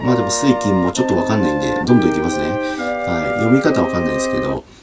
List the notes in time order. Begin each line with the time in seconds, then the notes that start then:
0.00 A#3 F4 D5 A#5
0.94 C4 D#4 C5 A5
1.39 D4 F4
1.86 D#4 G4 A#4 G5
2.30 C5
2.77 B3 D5 F5
3.64 C4 C5 D#5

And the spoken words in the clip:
まあでも水金もちょっとわかんないんでどんどんいきますね。はい。読み方わかんないんですけど、